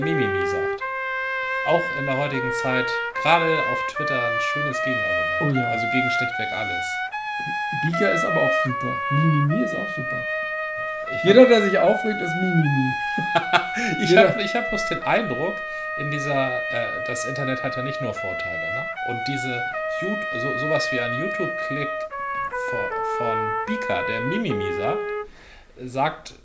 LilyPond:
\new Staff \with { instrumentName = "trumpet" } { \time 4/4 \tempo 4 = 76 g'4 c''2 ais'4 | c''4 d''4 dis''4 f''4 | fis''4 gis''4 e''8 dis''8 cis''4 | dis''2 e''4 fis''4 |
gis''4 fis''4 e''4 dis''4~ | dis''2. e''4 | fis''4 dis''2. | cis''8 b'8 a'4 b'4 gis'4 | }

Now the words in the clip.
Mimimi sagt. Auch in der heutigen Zeit, gerade auf Twitter, ein schönes Gegenargument. Oh ja. Also gegen schlichtweg alles. Beaker ist aber auch super. Mimimi ist auch super. Ich Jeder, der sich aufregt, ist Mimimi. Ich habe ich hab bloß den Eindruck, in dieser, äh, das Internet hat ja nicht nur Vorteile, ne? Und diese, so, sowas wie ein YouTube-Click von, von Beaker, der Mimimi sagt, sagt